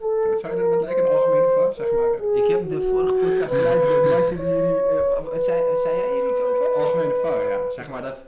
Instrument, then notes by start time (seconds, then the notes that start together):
horn
0.00 A4
0.44 A#4
0.87 C5
1.77 A#4
2.19 G#4
2.62 F#4
3.47 B4
4.36 C#5
5.23 B4